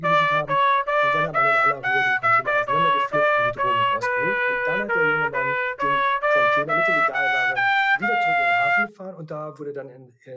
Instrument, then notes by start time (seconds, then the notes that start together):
trumpet
0.02 D5
0.48 C#5
0.86 D5
1.33 E5
1.82 F#5
2.22 E5
2.45 D5
2.66 C#5
3.11 D5
3.57 C#5
4.01 B4
4.88 A#4
5.33 B4
5.78 C#5
6.21 D5
6.68 E5
7.13 F#5
7.55 G5
8.01 F5